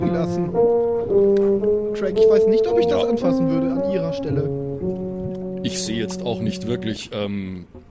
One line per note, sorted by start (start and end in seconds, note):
0.00 0.53 F3
0.54 1.07 A#3
1.09 1.60 G3
1.60 2.13 G#3
2.14 2.67 A3
2.67 3.20 A#3
3.21 3.74 C4
3.75 4.28 C#4
4.29 4.81 C#3
4.81 6.95 F#3